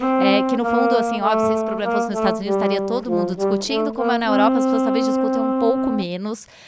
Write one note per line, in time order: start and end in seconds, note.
0.00 0.60 C4
0.60 1.20 A#3
1.20 1.80 A3
1.81 2.11 A#3
2.11 2.42 A3
2.42 3.02 G3
3.03 3.34 F3
3.34 3.64 G3
3.65 3.94 A3
3.94 4.24 A#3
4.24 6.06 C4